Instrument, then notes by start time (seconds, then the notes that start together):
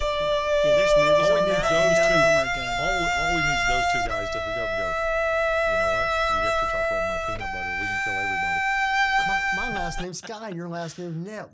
violin
0.00 D5
1.63 E5
2.44 F5
4.09 E5
7.39 G5